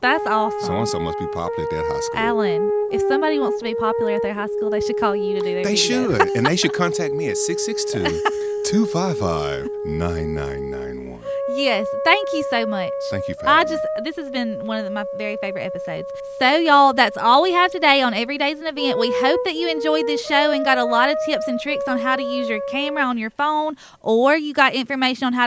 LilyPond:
\new Staff \with { instrumentName = "horn" } { \time 4/4 \tempo 4 = 83 gis'2 ais'4 gis'4 | g'8 gis'8 ais'4 gis'2~ | gis'8 g'8 gis'2.~ | gis'2.~ gis'8 cis''8~ |
cis''2~ cis''8 dis''4 cis''8~ | cis''1~ | cis''2 b'4 ais'4 | dis''2 cis''2 | }